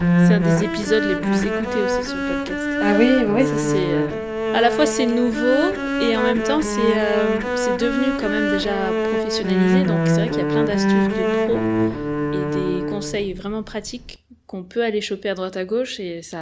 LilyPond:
\new Staff \with { instrumentName = "cello" } { \time 4/4 \tempo 4 = 146 f4 e8 e'8 d'4 g8 a8 | b4 cis'4 d'2 | d2 a2~ | a4 d'4 cis'4 b8 a8 |
gis4 a4 b4 cis'4 | d'4 a2 fis4 | e4 d4 g4 a4 | a,4 d2. | }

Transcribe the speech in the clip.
C'est un des épisodes les plus écoutés aussi sur le podcast. Ah oui, oui, ça c'est. Euh, À la fois c'est nouveau et en même temps c'est c'est devenu quand même déjà professionnalisé. Donc c'est vrai qu'il y a plein d'astuces de pros et des conseils vraiment pratiques qu'on peut aller choper à droite à gauche et ça